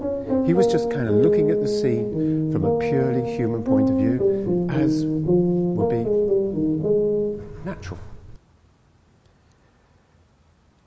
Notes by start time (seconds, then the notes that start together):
0.00 C#4
0.29 C4
0.54 A#3
1.07 G#3
2.11 D#3
2.62 A#3
3.66 C4
4.19 G3
4.46 F3
4.71 D#3
5.26 F3
5.78 A#3
6.04 G#3
6.27 G3
6.53 D#3
6.83 G#3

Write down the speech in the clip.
He was just kind of looking at the scene from a purely human point of view, as would be natural.